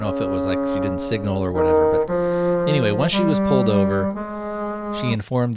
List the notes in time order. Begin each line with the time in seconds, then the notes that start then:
0.00 C#3
1.53 D#3
2.07 F3
3.11 G3
4.14 G#3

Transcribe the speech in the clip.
know if it was like she didn't signal or whatever. But anyway, once she was pulled over, she informed